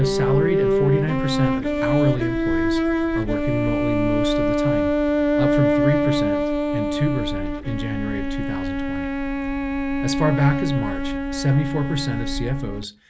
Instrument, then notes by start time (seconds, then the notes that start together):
viola
0.00 G3
1.07 C4
1.63 D4
2.19 E4
3.26 D4
7.63 C#4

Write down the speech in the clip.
of salaried and 49% of hourly employees are working remotely most of the time, up from 3% and 2% in January of 2020. As far back as March, 74% of CFOs